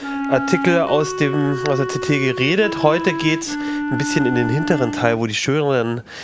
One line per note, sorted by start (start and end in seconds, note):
0.00 0.84 C#4
0.84 2.58 F#4
2.59 3.45 E4
3.45 5.19 D4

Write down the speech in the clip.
Artikel aus, dem, aus der CT geredet. Heute geht es ein bisschen in den hinteren Teil, wo die schöneren,